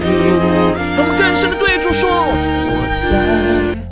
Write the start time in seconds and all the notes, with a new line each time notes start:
0.00 C4 D#4 G4 D#5
0.38 D#4 G#4
0.75 A#3 D4 A#4 F5
1.51 D#4 G5
3.01 D4 F4